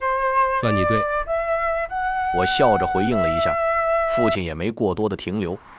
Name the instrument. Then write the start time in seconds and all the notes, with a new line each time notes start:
flute
0.00 C5
0.62 D5
1.26 E5
1.89 F#5
3.11 E5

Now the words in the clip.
算你对。我笑着回应了一下，父亲也没过多的停留，